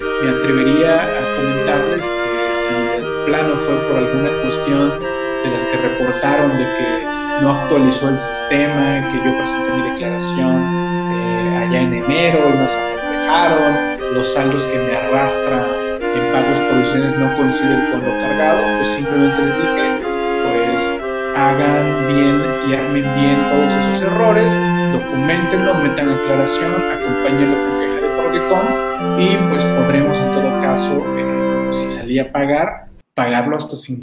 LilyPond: <<
  \new Staff \with { instrumentName = "violin" } { \time 4/4 \tempo 4 = 60 dis''2 f''4 dis''4~ | dis''4 ais''4 a''2 | g''2 a''2 | f''4 g''4 dis''2 |
f''4 g''4 gis''4 g''4 | f''4 e''2 f''4 | a''4 g''4 f''2 | e''4 d''2 c''4 | }
  \new Staff \with { instrumentName = "clarinet" } { \time 4/4 ais'4 c''4 d''4 ais'4~ | ais'4 c''2 d''4~ | d''4 c''2. | d''2 c''2 |
ais'2 c''4 ais'4 | gis'8 ais'8 c''2.~ | c''4. ais'8 a'4 g'4~ | g'4 a'4 g'8 f'8 e'4 | }
  \new Staff \with { instrumentName = "clarinet" } { \time 4/4 g'4 gis'8 g'8 f'4 g'4~ | g'2 f'2~ | f'4 e'4 f'2~ | f'4 d'4 g'4 gis'4 |
f'4 dis'8 d'8 dis'4 cis'8 dis'8 | f'4 g'2 c'4 | f'4 e'4 f'4 d'4 | c'2 b4 g4 | }
  \new Staff \with { instrumentName = "cello" } { \time 4/4 dis'4 gis4 ais4 dis4~ | dis4 e'4 f'8 e'8 d'8 c'8 | ais4 c'4 f2 | ais4 b4 c'2 |
d'4 dis'4 gis4 ais8 c'8 | cis'4 c'2 gis8 g8 | f4 c'4 d'4 b4 | c'4 f4 g4 c4 | }
>>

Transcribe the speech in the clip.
me atrevería a comentarles que si de plano fue por alguna cuestión de las que reportaron de que no actualizó el sistema, que yo presenté mi declaración eh, allá en enero y no se reflejaron, los saldos que me arrastra en pagos provisiones no coinciden con lo cargado, pues simplemente les dije, pues hagan bien y armen bien todos esos errores, documentenlo, metan aclaración, acompáñenlo con queja de Prodecon y pues podremos en todo caso, eh, pues si salía a pagar, pagarlo hasta sin